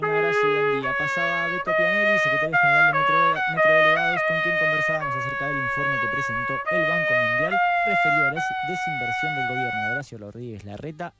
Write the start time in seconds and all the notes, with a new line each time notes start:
0.02 G#4
0.82 C#5
1.66 D#5
2.52 F5
2.92 C#5
3.35 F#5
3.56 D#5
3.96 F#5
4.16 D#5
5.00 C#5
6.65 D#5
7.50 F5
8.35 F#5